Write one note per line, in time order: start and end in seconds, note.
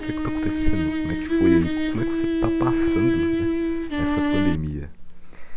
0.00 1.29 D#4
1.29 1.62 E4
1.63 1.95 D#4
1.97 3.90 E4
3.90 4.55 D4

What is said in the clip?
que é que tá acontecendo, como é que foi aí, como é que você tá passando, né? Essa pandemia.